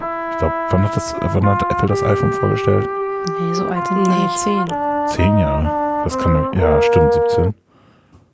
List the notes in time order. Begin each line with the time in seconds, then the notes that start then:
0.00 E4
1.42 F4
1.88 G4
3.74 F4
4.69 D4
5.16 D#4
5.63 D4
6.08 C4
6.57 A#3